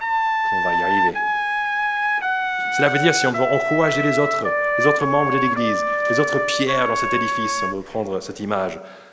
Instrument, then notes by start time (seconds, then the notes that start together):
trumpet
0.00 A5
1.13 G#5
2.21 F#5
3.33 E5
4.44 D5
4.99 C#5
5.56 D5
6.66 C#5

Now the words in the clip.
qu'on va y arriver. Cela veut dire si on veut encourager les autres, les autres membres de l'Église, les autres pierres dans cet édifice, si on veut prendre cette image,